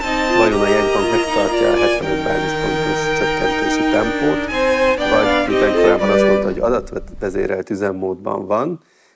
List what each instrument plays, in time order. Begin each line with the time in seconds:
0.00 cello C4, viola D#4, violin D#5 A5
0.29 viola F4
0.50 cello A#3, viola G4, violin A#5
1.02 viola F4
1.27 viola D#4
1.49 viola F4, violin D5
1.76 violin G#5
2.01 cello D#3, viola D#4, violin A#4 G5
3.48 cello D#4
4.02 cello D4
4.47 cello C4, violin C5 G#5
4.97 cello B3, viola D4, violin D5 G5
5.23 violin F5
5.46 cello C4, viola D#4, violin G4 D#5
5.73 viola F4, violin A4
5.99 cello G3, viola G4, violin B4 D5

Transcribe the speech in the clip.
vajon a jegybank megtartja a 75 bázispontos csökkentési tempót, vagy miután korábban azt mondta, hogy adatvezérelt üzemmódban van,